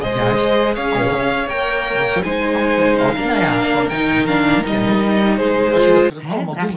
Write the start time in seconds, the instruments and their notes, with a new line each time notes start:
0.00 cello G#3, viola G#4, violin C5 D#5
0.74 cello C#4, violin C#5 F5
1.47 cello A#3, viola A#4, violin G5
2.23 cello G#3, viola D#4, violin C5 G#5
2.97 violin F5
3.14 cello A#3, viola D4, violin A#4
3.89 cello D#3, viola D#4, violin G5
4.26 viola D4, violin F5
4.62 cello G3, viola D#4, violin D#5
5.36 cello G#3, violin G#4 C5
5.74 viola F4